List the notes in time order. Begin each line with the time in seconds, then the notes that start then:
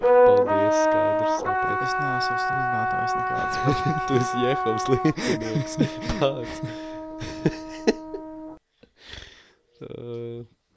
0.02 B3
0.46 D#4
1.45 F#4
5.14 D#4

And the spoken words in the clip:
paldies, skaidrs, sapratu. Es neesmu sludinātājs nekāds, bet Tu esi Jehovs liecinieks. Pats. uh,